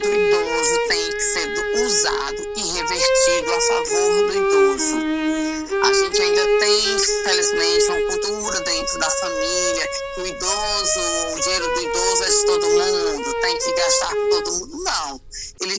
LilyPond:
\new Staff \with { instrumentName = "violin" } { \time 4/4 \tempo 4 = 132 gis'4 ais'4 gis'2~ | gis'2 ais'8 c''4 ais'8~ | ais'8 gis'4 g'4 dis'4.~ | dis'8 g'4 gis'4. g'8 gis'8~ |
gis'2~ gis'8 cis''4.~ | cis''2. dis''4~ | dis''4 cis''8 b'8 ais'4 gis'4~ | gis'4 ais'4 c''4 gis'4 | }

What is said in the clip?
do idoso tem que ser usado e revertido a favor do idoso. A gente ainda tem, felizmente, uma cultura dentro da família que o idoso, o dinheiro do idoso é de todo mundo, tem que gastar com todo mundo. Não. Ele